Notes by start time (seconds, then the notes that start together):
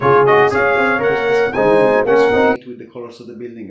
0.00 C#3 F4 G#4 C#5
0.25 F#4 D#5
0.50 C#4 G#4 C#5 F5
0.77 C4
0.98 A#3 A#4 F#5
1.52 G#3 D#4 C5 G#5
2.05 A#3 C#4 A#4 F#5
2.31 C4 D#4